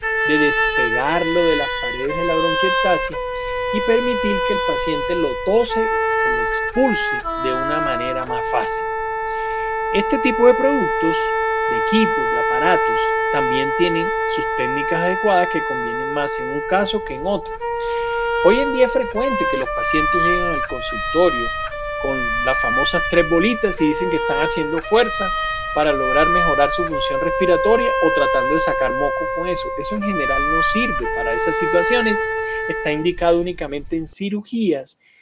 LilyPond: \new Staff \with { instrumentName = "oboe" } { \time 4/4 \tempo 4 = 58 a'4 b'4 c''4 b'4~ | b'4. a'4 gis'8 e'4 | a'1~ | a'1~ |
a'4 ais'4. c''8 d''4 | dis''4 d''2 ais'4 | dis''4 d''4 c''2~ | c''4 d''4 a'2 | }